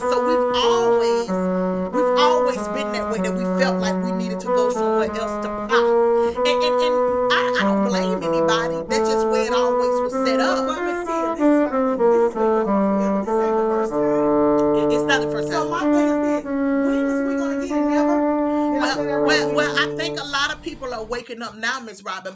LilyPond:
\new Staff \with { instrumentName = "bassoon" } { \time 4/4 \tempo 4 = 95 b4 ais4 fis4 b4 | gis4 fis2 b8 a8 | gis4 ais4 b2 | g8 fis8 e4 a4 b4 |
c'4 f'8 e'8 d'8 c'8 ais8 a8 | g4 a4 d2~ | d4 d'4 cis'2 | d'2 d2 | }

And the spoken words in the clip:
So we've always we've always been that way that we felt like we needed to go somewhere else to pop. And and, and I, I don't blame anybody. That's just where it always was set up. But, but Miss Tia, this is my thing. This has been going on forever. This ain't the first time. It- it's not the first time. So my thing is this: when is we gonna get it? Never. Did well, right? well, well, I think a lot of people are waking up now, Miss Robin.